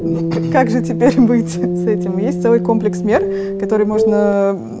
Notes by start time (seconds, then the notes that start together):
0.00 E3
1.53 F3
3.13 G3
3.93 A3